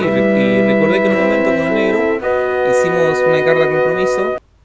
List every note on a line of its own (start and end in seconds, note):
0.00 1.12 G3
0.00 2.19 E4
0.00 1.64 B4
0.00 2.20 E5
1.14 2.20 C4
1.67 2.22 A4
2.20 4.38 B3
2.20 4.38 F#4
2.20 4.38 B4
2.20 4.38 D#5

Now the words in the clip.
Y, re- y recordé que en un momento con el negro hicimos una carta de compromiso